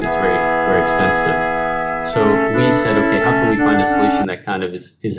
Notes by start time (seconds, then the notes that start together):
0.00 E3 B3 G#4 E5
2.13 A3 C#4 A4
2.50 B3 D4
2.84 C#4 E4
3.18 A3 C#4
3.55 D4 F#5
3.88 C#4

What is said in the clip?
It's very, very expensive. So we said, okay, how can we find a solution that kind of is, is